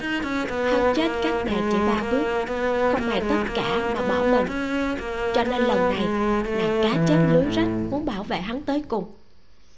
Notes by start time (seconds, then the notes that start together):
0.00 D#4
0.23 C#4
0.49 B3
0.96 A#3
1.48 G#3
1.99 A#3
2.47 B3
2.98 A#3
3.21 G#3
3.47 A#3
3.96 B3
4.47 C#4
4.99 A#3
5.45 B3
5.96 G#3
6.45 A3
6.92 E3
7.42 A2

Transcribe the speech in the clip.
Hắn chết cách nàng chỉ ba bước, không màng tất cả mà bỏ mình. Cho nên lần này, nàng cá chết lưới rách muốn bảo vệ hắn tới cùng.